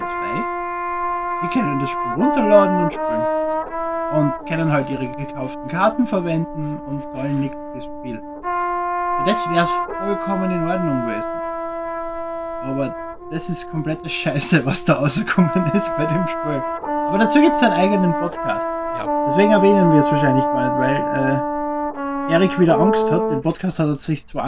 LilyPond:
\new Staff \with { instrumentName = "trombone" } { \time 4/4 \tempo 4 = 82 f'2. d'4 | dis'4 e'4 d'2~ | d'2.~ d'8 f'8~ | f'4. e'2~ e'8~ |
e'2 f'2~ | f'4 e'2 d'4~ | d'4 e'4 d'2~ | d'2 cis'4 a4 | }